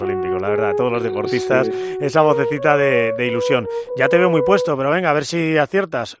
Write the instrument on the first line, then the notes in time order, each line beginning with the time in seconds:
horn
0.00 F#4
0.43 G#4
0.87 F#4
2.15 A#4
2.55 C#5
3.21 B4
3.63 A#4
3.87 B4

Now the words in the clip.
Olímpicos, la verdad, todos los deportistas, sí. esa vocecita de, de, ilusión. Ya te veo muy puesto, pero venga, a ver si aciertas.